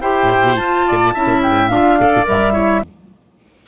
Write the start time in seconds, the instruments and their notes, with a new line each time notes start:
0.00 bassoon E4, clarinet G4, oboe C5, flute G5
0.55 clarinet F4, bassoon F4, flute A5
0.87 oboe D5
1.13 bassoon C#4, clarinet E4, oboe E5
1.42 flute G5
1.68 bassoon D4, clarinet F4, flute F5
1.99 clarinet A4, oboe D5
2.24 bassoon G3, clarinet A#4, flute E5
2.52 clarinet E4, oboe C#5